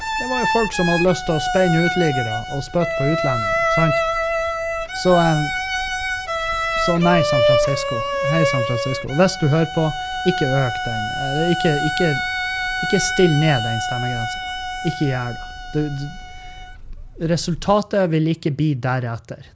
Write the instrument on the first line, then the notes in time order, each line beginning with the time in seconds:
violin
0.00 A5
0.72 G#5
1.07 F#5
2.79 E5
4.88 F#5
6.27 E5
7.01 D5
7.65 C#5
9.08 F#5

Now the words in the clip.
det var jo folk som hadde lyst til å spenne uteliggere og spytte på utlendinger. sant? Så, um, så nei, San Francisco. Hei, San Francisco. Hvis du hører på, ikke øk den. Ikke, ikke, ikke still ned den stemmegrensa. Ikke gjør det. Du, du, resultatet vil ikke bli deretter.